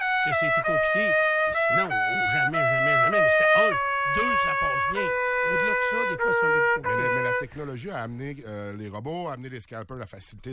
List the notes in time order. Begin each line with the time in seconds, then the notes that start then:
0.00 F#5
0.31 E5
0.63 D#5
1.54 E5
1.89 F#5
2.52 E5
3.11 D#5
3.71 C#5
4.95 B4
6.19 A#4
6.84 B4